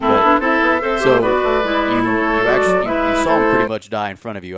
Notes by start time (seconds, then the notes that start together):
0.00 A3 C4 E4 A4
0.22 B3 D4
0.39 C4 E4 A4 E5
0.60 B3
0.80 C4 A4 C5
1.00 A3 G4
1.20 B3 F#4 B4 D5
1.43 A3
1.63 G#3 E4
2.03 A3 A4 C#5
2.43 G#3 F#4 D5
2.65 F#3
2.84 G#3 E4 B4 E5
3.26 A3 A4 C5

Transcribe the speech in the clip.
But so you you actually you you saw him pretty much die in front of you.